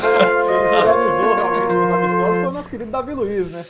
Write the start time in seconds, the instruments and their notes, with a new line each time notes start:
0.00 tuba A3, trombone F4, horn C5, trumpet F5
0.46 trumpet D#5
0.85 tuba A#3, trumpet C#5
1.25 horn A#4
1.67 tuba F3, trumpet C5
2.09 horn A4